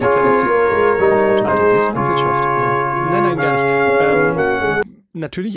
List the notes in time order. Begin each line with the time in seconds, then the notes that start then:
0.00 C#4 F4 G#4 C#5
0.23 C4
0.46 A#3 A#4
0.71 G#3
0.98 G3 D#4
1.44 G#3 G#4 C5
1.95 C#3 F4 C#5
2.90 F4
3.36 C#4 G#4 F5
3.87 C#4
4.11 B3
4.35 A#3 F#4 F#5
4.60 G#3 G#4